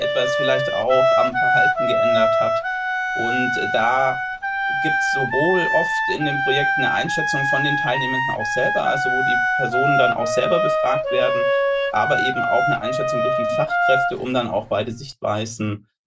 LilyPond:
\new Staff \with { instrumentName = "clarinet" } { \time 4/4 \tempo 4 = 136 d''2 e''4 fis''4 | e''2 fis''2~ | fis''2 g''2 | a''2 g''2 |
gis''2 ais''4 gis''4 | fis''2 f''4 dis''4~ | dis''4 cis''2 fis''4 | f''4 dis''2 f''4 | }